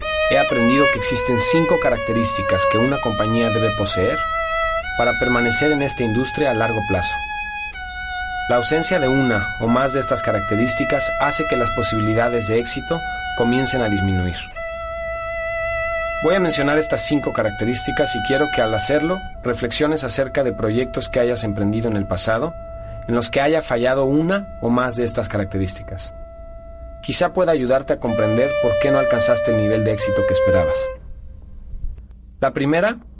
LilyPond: \new Staff \with { instrumentName = "violin" } { \time 4/4 \tempo 4 = 62 dis''8 cis''8 b'4 cis''4 dis''4 | e''4 fis''4 gis''2 | fis''2 e''2~ | e''4 fis''2 e''4~ |
e''2 fis''2 | e''1~ | e''1~ | e''4 d''2 c''4 | }